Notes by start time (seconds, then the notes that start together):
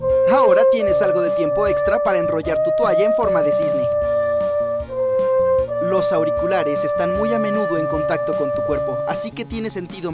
0.00 C5
0.80 D5
2.43 D#5
3.24 D5
4.88 C5
5.68 D5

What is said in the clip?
Ahora tienes algo de tiempo extra para enrollar tu toalla en forma de cisne. Los auriculares están muy a menudo en contacto con tu cuerpo, así que tiene sentido